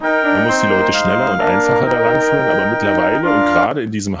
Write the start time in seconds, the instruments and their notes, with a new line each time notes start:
0.00 trombone D#4, bassoon D#4, trumpet A#4, clarinet G5
0.23 bassoon D4
0.48 bassoon C4, trumpet C5
0.67 bassoon A#3
0.92 bassoon G#3, clarinet F5
1.38 bassoon A#3, trombone D4, trumpet A#4
1.84 bassoon D#3, trombone D#4, clarinet G5
2.78 bassoon D#4
3.22 bassoon D4, trombone F4, clarinet F5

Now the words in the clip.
Man muss die Leute schneller und einfacher daran führen, aber mittlerweile und gerade in diesem